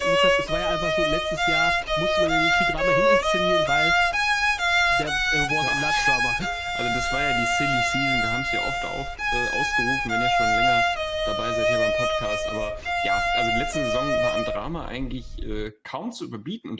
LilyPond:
\new Staff \with { instrumentName = "violin" } { \time 4/4 \tempo 4 = 131 cis''4 dis''2 f''4 | dis''4 f''4 cis''4 dis''4 | f''4 gis''4 f''4 fis''4 | gis''2 f''2~ |
f''1 | gis''2 f''2 | dis''1 | f''2 dis''2 | }